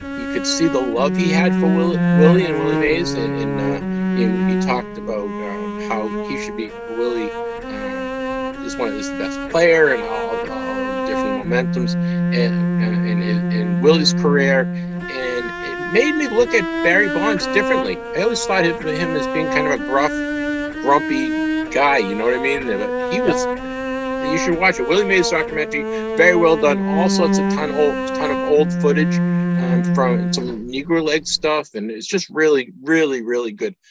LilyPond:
\new Staff \with { instrumentName = "cello" } { \time 4/4 \tempo 4 = 63 cis'4 fis4 f8 dis8 cis4 | fis4 gis2 ais4 | c'4 cis'4 ais4 c'4 | f2.~ f8. f'16~ |
f'4~ f'16 e'8 d'8 c'8 ais4 c'16~ | c'8. d'4 dis'4 ais4 b16~ | b8. c'4 ais4 a4~ a16 | g4 c'4 f2 | }